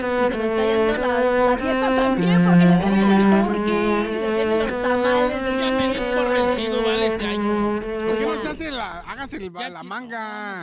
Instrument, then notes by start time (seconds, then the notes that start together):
cello
0.00 B3
0.32 A3
0.95 B3
1.59 C4
2.17 F3
2.83 G3
3.45 G#3
4.05 A3
4.69 B3
5.31 C4
5.97 B3
6.57 A3
7.20 G#3
7.81 A3